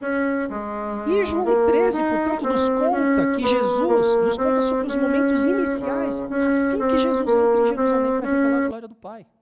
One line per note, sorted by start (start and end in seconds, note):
0.01 0.49 C#4
0.49 1.45 G#3
1.45 1.92 A#3
1.92 2.41 D#4
2.43 2.91 C4
2.91 3.39 C#4
3.42 3.87 B3
3.87 4.36 A#3
4.37 4.85 C4
4.87 5.79 C#4
5.79 6.28 C#3
6.29 6.78 C#4
6.79 7.25 C4
7.25 7.74 A#3
7.76 8.22 C4
8.22 8.70 C#4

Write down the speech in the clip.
E João 13, portanto, nos conta que Jesus, nos conta sobre os momentos iniciais, assim que Jesus entra em Jerusalém para revelar a glória do Pai.